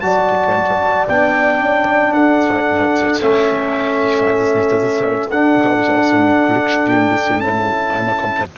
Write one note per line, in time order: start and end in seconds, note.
0.00 1.08 F#3
0.00 1.07 F#4
0.00 2.13 D5
0.00 1.05 A5
1.08 1.59 B3
1.08 3.20 D4
1.08 2.13 G5
1.59 2.12 C#4
2.12 3.17 D4
2.12 8.45 A4
2.12 3.18 F#5
3.20 5.29 A3
3.20 5.30 C#4
3.20 5.30 E5
5.29 7.39 D4
5.29 7.42 D4
5.29 6.88 F#5
6.88 7.40 G5
7.39 8.44 C#4
7.39 8.46 E4
7.39 8.45 A5